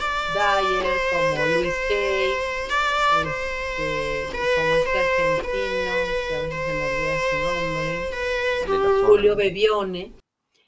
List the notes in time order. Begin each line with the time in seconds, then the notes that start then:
0.00 D5
0.84 C5
1.36 B4
1.63 C5
2.69 D5
3.24 C5
4.33 B4
4.86 C5
5.43 B4
6.51 C5
8.12 B4
8.66 G4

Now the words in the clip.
Dyer, como Luis Hay, este, como este argentino, que a veces se me olvida su nombre, Julio Bebione,